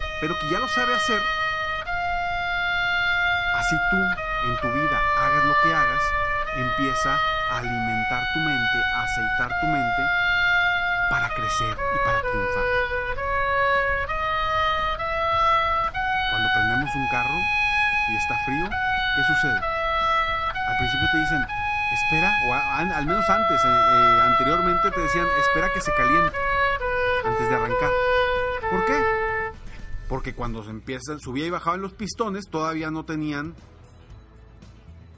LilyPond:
\new Staff \with { instrumentName = "oboe" } { \time 4/4 \tempo 4 = 65 dis''2 f''2~ | f''8 dis''8 d''2 dis''4~ | dis''16 fis''2 f''4.~ f''16~ | f''16 dis''8 cis''8 b'4 cis''4 dis''8.~ |
dis''16 e''4 fis''4 gis''4.~ gis''16~ | gis''16 fis''4 e''4 fis''4 gis''8.~ | gis''4 e''2 cis''4 | d''8 cis''8 b'8 a'8 b'4 a'4 | }